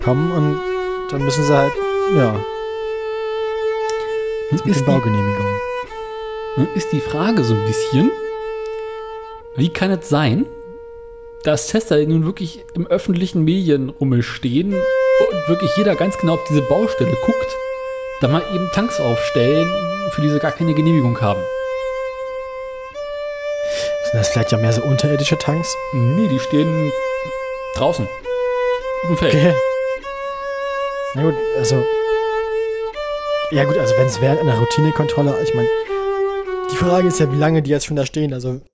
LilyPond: \new Staff \with { instrumentName = "violin" } { \time 4/4 \tempo 4 = 51 fis'4 b'8 g'8 a'2 | b'4 a'2. | ais'1~ | ais'8 c''8 d''8 c''2 d''8~ |
d''4. c''2 d''8~ | d''4. c''2~ c''8 | b'8 c''4 cis''4 a'4. | d''8 c''8 ais'4 a'8 g'8 fis'4 | }